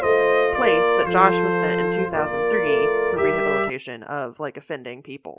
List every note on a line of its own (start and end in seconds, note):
0.00 0.55 A3
0.00 3.15 F4
0.00 0.53 C5
0.00 0.54 D#5
0.54 1.04 A#3
0.54 1.05 A#4
0.54 1.05 D5
1.04 2.09 F3
1.04 2.11 A4
1.04 2.11 C5
2.12 2.64 A#3
2.12 3.70 A#4
2.12 3.17 D5
2.64 3.17 A3
3.15 3.70 G3
3.15 3.68 G4
3.15 3.70 E5